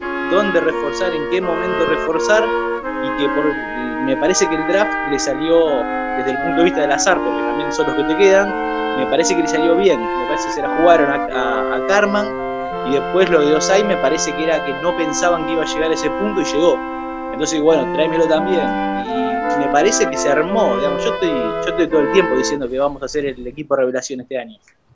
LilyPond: <<
  \new Staff \with { instrumentName = "flute" } { \time 4/4 \tempo 4 = 85 cis''2 dis''4 cis''4 | c''4 ais'2. | fis''4 f''8 fis''8 gis''4 fis''4~ | fis''4 f''4 a''4 g''8 f''8 |
e''4. f''2~ f''8~ | f''4 g''2.~ | g''4 a''4 g''4 f''4 | e''4 d''4 e''4 c''4 | }
  \new Staff \with { instrumentName = "oboe" } { \time 4/4 gis'4 ais'4 c''4 ais'4 | gis'2 g'2 | gis'2 ais'2 | c''4 ais'4 c''4 d''4 |
c''1~ | c''1~ | c''2 b'4 a'4 | g'8 a'8 b'2 a'4 | }
  \new Staff \with { instrumentName = "clarinet" } { \time 4/4 f'2 fis'4 f'4 | dis'1~ | dis'4 cis'8 dis'8 f'4 dis'4~ | dis'4 d'4 f'8 e'8 d'4 |
g'2 a'2~ | a'4 e'2.~ | e'4 f'8 e'8 d'4 c'8 d'8 | e'8 f'8 g'4 gis'4 e'4 | }
  \new Staff \with { instrumentName = "bassoon" } { \time 4/4 cis'4 ais4 a4 ais4 | c'8 cis'8 dis'2. | c'4 cis'4 d'4 dis'4 | a4 ais4 f'4 b4 |
c'4 c4 f2~ | f4 c'2.~ | c'4 f4 g4 a8 b8 | c'4 g8 f8 e4 a4 | }
>>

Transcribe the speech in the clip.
dónde reforzar, en qué momento reforzar, y que por, me parece que el draft le salió desde el punto de vista del azar, porque también son los que te quedan, me parece que le salió bien. Me parece que se la jugaron a, a, a Carman, y después lo de Osai me parece que era que no pensaban que iba a llegar a ese punto y llegó. Entonces, bueno, tráemelo también. Y me parece que se armó, digamos, yo estoy, yo estoy todo el tiempo diciendo que vamos a hacer el equipo de revelación este año.